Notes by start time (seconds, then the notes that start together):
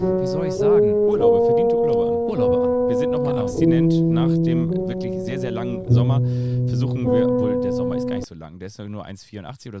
0.00 F#3
0.58 G#3
1.19 A#3
2.35 B3
3.57 E3
4.68 F#3
5.88 B2
7.04 B3